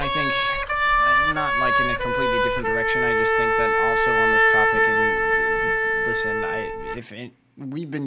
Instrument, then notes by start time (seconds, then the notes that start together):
oboe
0.00 C#5
0.68 D5
1.35 C#5
1.99 B4
2.62 A4